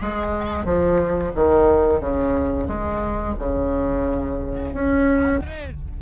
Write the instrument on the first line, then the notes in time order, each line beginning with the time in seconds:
bassoon
0.01 G#3
0.64 F3
1.35 D#3
2.00 C#3
2.67 G#3
3.38 C#3
4.73 C#4